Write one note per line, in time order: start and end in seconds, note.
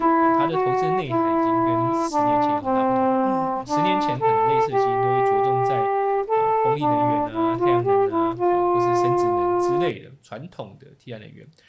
0.00 0.50 E4
0.50 1.02 F#4
1.07 2.09 E4
2.09 2.60 D4
2.60 3.65 C4
3.65 4.17 D4
4.19 4.68 A4
4.68 6.25 G4
6.27 6.77 A4
6.77 7.29 D4
7.31 7.57 E4
7.57 7.82 F4
7.82 8.08 G4
8.08 8.34 E4
8.35 9.90 F4